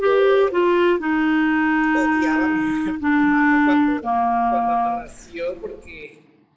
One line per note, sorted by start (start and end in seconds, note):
0.00 0.50 G4
0.51 0.99 F4
0.99 2.99 D#4
3.00 4.00 D4
4.02 5.02 A#3